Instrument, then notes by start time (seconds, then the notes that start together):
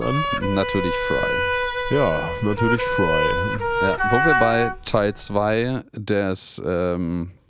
oboe
0.00 C#5
0.41 B4
2.57 A#4
2.78 B4
3.60 A#4
3.98 F#4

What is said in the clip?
an? Natürlich Fry. Ja, natürlich Fry. Ja, wo wir bei Teil 2 des ähm,